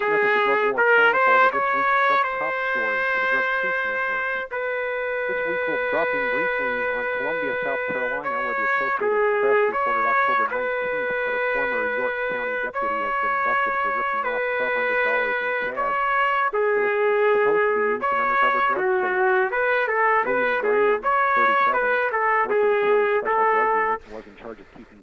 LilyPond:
\new Staff \with { instrumentName = "trumpet" } { \time 4/4 \tempo 4 = 80 gis'4 ais'8 c''8 cis''4 c''4~ | c''2 b'2~ | b'2. cis''4 | gis'4 cis''4 b'2~ |
b'4 cis''2 b'4~ | b'4 cis''4 gis'2 | cis''4 fis'4 b'8 a'8 b'8 gis'8 | cis''4 b'8 a'8 gis'4 a'4 | }